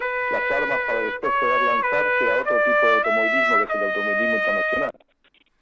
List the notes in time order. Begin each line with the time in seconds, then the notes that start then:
0.00 B4
1.22 C#5
1.82 B4
2.45 D5
3.03 E5
3.68 D#5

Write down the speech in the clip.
las armas para después poder lanzarse a otro tipo de automovilismo que es el automovilismo internacional.